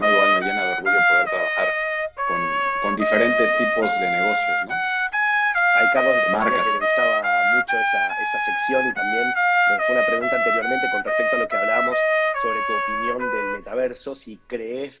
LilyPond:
\new Staff \with { instrumentName = "trumpet" } { \time 4/4 \tempo 4 = 141 dis''4 fis''4 f''4 dis''4~ | dis''4 cis''2 dis''4~ | dis''4 f''2 fis''4 | gis''4 f''4 dis''4 cis''4 |
dis''4 f''4 g''4 gis''4~ | gis''4 fis''4 f''4 dis''4 | e''4 fis''4 dis''4 e''4 | dis''4 cis''2 b'4 | }